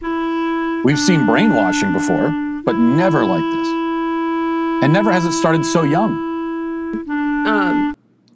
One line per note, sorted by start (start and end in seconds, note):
0.01 0.88 E4
0.88 2.63 D4
2.63 7.04 E4
7.05 7.93 D4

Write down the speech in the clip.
We've seen brainwashing before, but never like this. And never has it started so young. Um,